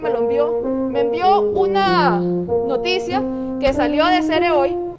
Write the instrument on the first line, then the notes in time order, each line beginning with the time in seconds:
tuba
0.02 A#3
0.63 C4
0.93 A#3
1.22 G#3
1.54 G3
1.85 F3
2.48 A#3
3.10 C4
3.74 D4
4.02 D#4
4.34 F4